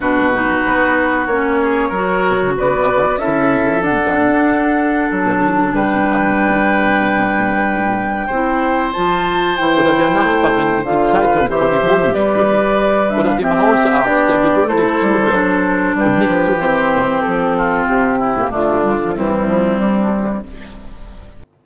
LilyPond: <<
  \new Staff \with { instrumentName = "flute" } { \time 4/4 \tempo 4 = 94 b'2 cis''2 | d''4 e''4 fis''2 | a''4 g''2.~ | g''2 a''4 g''4~ |
g''4 f''4 e''4 d''4~ | d''8 e''16 f''16 e''4 d''4 c''4~ | c''4 b'4 c''4 a'4 | g'4 f'4 e'4 d'4 | }
  \new Staff \with { instrumentName = "oboe" } { \time 4/4 fis'2~ fis'8 gis'8 ais'4 | b'4 a'2.~ | a'4 b'2.~ | b'4 c''2.~ |
c''4. b'8 c''4 b'4~ | b'4 g'2 a'4~ | a'4 g'2~ g'8 f'8~ | f'8 e'8 d'4 c'2 | }
  \new Staff \with { instrumentName = "clarinet" } { \time 4/4 d'8 dis'4. cis'4 fis'4~ | fis'4 e'4 d'2~ | d'1~ | d'4 e'4 f'4 e'4~ |
e'4 f'4 g'2~ | g'8 d'8 c'4 d'4 e'4 | d'2 c'2~ | c'8. ais16 a8 g16 f16 g2 | }
  \new Staff \with { instrumentName = "bassoon" } { \time 4/4 b,4 b4 ais4 fis4 | b4 cis'4 d'2 | fis4 g2.~ | g4 c'4 f4 e4 |
a4 d4 e8 f8 g4~ | g4 c'4 b4 a8 g8 | fis4 g8 f8 e4 f4 | c4 d4 e8 f8 g4 | }
>>